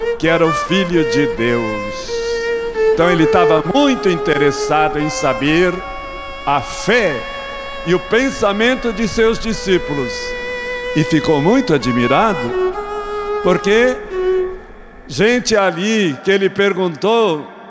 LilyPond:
\new Staff \with { instrumentName = "viola" } { \time 4/4 \tempo 4 = 132 ais'8 c''8 d''8 c''8 ais'4 c''4~ | c''8 ais'4. a'8 g'8 a'4 | gis'2. c''4 | cis''1~ |
cis''1~ | cis''4 b'2.~ | b'2 cis''4 b'8 fis'8 | gis'2. fis'4 | }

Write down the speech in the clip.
que era o filho de Deus. Então ele estava muito interessado em saber a fé e o pensamento de seus discípulos. E ficou muito admirado, porque gente ali que ele perguntou,